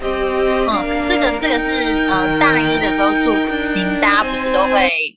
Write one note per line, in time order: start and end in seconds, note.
0.00 0.70 C4
0.00 0.71 C4
0.00 0.71 G4
0.00 0.71 D#5
0.71 1.41 A#3
0.71 1.41 D4
0.71 4.20 A#4
0.71 1.41 F5
1.41 2.11 D#4
1.41 4.89 D#4
1.41 4.19 G5
2.12 2.78 D#3
2.78 3.47 D#4
3.49 4.19 D4
4.19 4.89 C4
4.19 4.89 C5
4.19 4.89 G#5